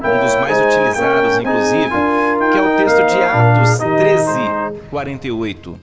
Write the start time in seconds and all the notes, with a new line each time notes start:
0.00 A#3 E4 C#5 G5
0.47 G#3 D#4 C5 G#5
0.93 A#3 C#4 G5
1.00 A#4
1.43 C4 D#4 G#4 G#5
1.90 D4 F4 A#4
2.39 D#4 G5
2.65 D#4
2.86 A#3 F5
3.08 C5
3.31 A#2 D4 A#4
3.56 G#4
3.79 D#3 D#4 G4 D#5
4.26 G#3 G#4 C5